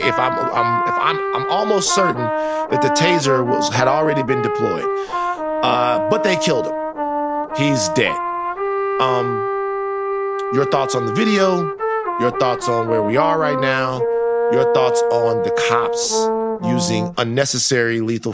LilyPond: \new Staff \with { instrumentName = "trombone" } { \time 4/4 \tempo 4 = 112 e'4 f'4 g'4. f'8 | dis'4 d'4 c'8 d'8 dis'4 | gis'4 g'8 f'8 dis'2~ | dis'4 d'4 dis'4 f'4 |
g'1~ | g'2 a'8 f'8 g'8 f'8 | dis'8 d'8 c'4 ais2~ | ais2 a4 f4 | }